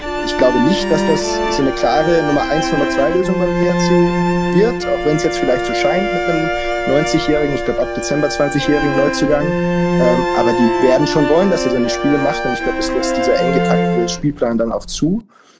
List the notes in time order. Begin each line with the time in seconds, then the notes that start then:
0.00 D4 F4 D5 A5
0.78 G3 A#5
1.19 A3 A5
1.60 A#3 G5
2.38 C4 E4 C5
3.20 F3 F4 A5
4.80 A#3 D5 F5
7.81 G5
8.58 C4 E4 C5
9.39 F3 F4 A5
10.21 F4
10.59 E4
10.98 D4 D5
11.38 C4
11.79 A#3 G5
12.58 C4 E4 C5
12.99 F5
13.37 F3 A4